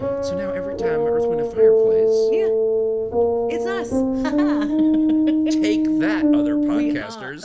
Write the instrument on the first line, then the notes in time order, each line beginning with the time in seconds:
tuba
0.00 C#4
0.79 A#3
1.55 A3
3.11 A#3
3.90 C4
4.29 D4
4.68 D#4
6.20 D4